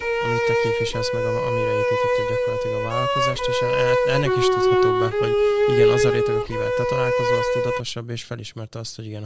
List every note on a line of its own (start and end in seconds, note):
0.00 0.89 A#4
0.92 2.90 B4
2.90 3.34 C#5
3.37 4.24 B4
4.24 5.11 F#4
5.11 6.45 G#4
6.50 7.80 B4